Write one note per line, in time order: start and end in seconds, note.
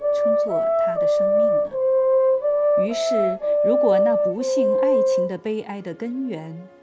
0.00 0.48 D5
0.48 0.96 E5
0.96 1.68 D5
1.71 2.40 C5
2.40 2.89 D5
2.89 3.38 E5
3.40 4.37 D5
4.37 5.31 C5